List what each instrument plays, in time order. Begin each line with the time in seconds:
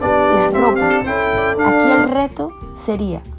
0.00 tuba B3, trombone D4, horn G4, trumpet D5
0.52 trombone C4, tuba C4, trumpet E5
0.75 trombone D4, trumpet F5
1.05 tuba C#4, trombone E4, horn A4, trumpet G5
1.55 tuba D4, trombone D4, trumpet F5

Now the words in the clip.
las ropas. Aquí el reto sería